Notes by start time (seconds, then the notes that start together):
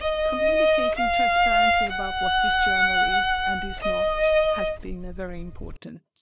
0.00 D#5
0.96 F5
1.89 F#5
3.81 D#5